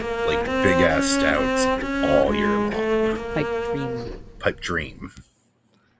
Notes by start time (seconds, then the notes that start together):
0.00 A#3
0.46 C4
0.90 C#4
1.35 C4
1.81 C#4
2.26 G#3
2.73 A3
3.16 A#3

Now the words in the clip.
like big ass stouts all year long. Pipe dream. Pipe Dream.